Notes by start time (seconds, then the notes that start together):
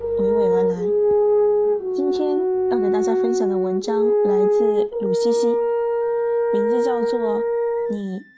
0.00 A#4
0.77 G#4
1.79 F#4
3.83 G#4
4.91 A#4